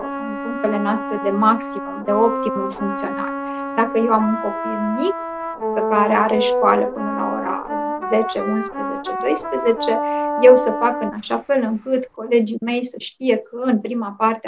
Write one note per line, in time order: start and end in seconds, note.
0.00 2.04 C#4
2.04 2.74 C4
2.77 4.17 C#4
4.19 5.58 E4
5.58 6.26 A3
6.26 6.94 B3
6.94 7.64 C#4
7.67 8.01 D4
8.01 8.36 F#4
8.36 8.71 G4
8.72 9.05 C#4
9.05 9.40 F#4
9.42 9.75 E4
9.75 11.15 D4